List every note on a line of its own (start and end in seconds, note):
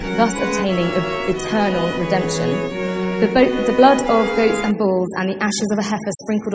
0.00 0.33 F#3
0.00 0.65 C#4
0.00 0.32 A#4
0.00 0.68 F#5
0.32 0.67 G#3
0.32 0.66 B4
0.66 1.34 A#3
0.66 2.02 F#4
0.66 1.33 C#5
0.66 1.34 E5
1.33 2.02 B3
1.33 2.68 B4
1.33 2.01 D#5
2.01 2.70 E3
2.01 2.70 G#4
2.01 3.36 C#5
2.70 3.37 F#3
2.70 4.05 F#4
2.70 3.37 A#4
3.37 4.03 B3
3.37 4.71 B4
3.37 4.04 D#5
4.03 4.37 A#3
4.03 4.71 G#4
4.03 4.71 F5
4.38 4.71 G#3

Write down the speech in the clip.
thus obtaining eternal redemption. The, bo- the, blood of goats and bulls and the ashes of a heifer sprinkled